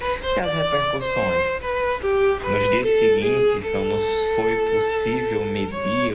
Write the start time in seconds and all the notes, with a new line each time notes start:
0.00 B4
0.22 C5
0.43 D5
1.00 C5
1.60 B4
2.01 G4
2.43 B4
2.83 A4
3.21 G#4
3.62 A4
5.71 C#5